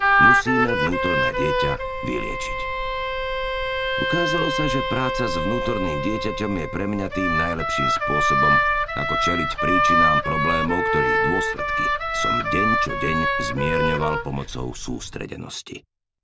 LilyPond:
\new Staff \with { instrumentName = "oboe" } { \time 4/4 \tempo 4 = 135 g'4 a'8 b'8 c''4 b'4 | c''1~ | c''1~ | c''1 |
d''4 e''4 d''2 | e''4. d''4. cis''4 | a'2 d''4 e''4 | d''4 cis''4. b'4 ais'8 | }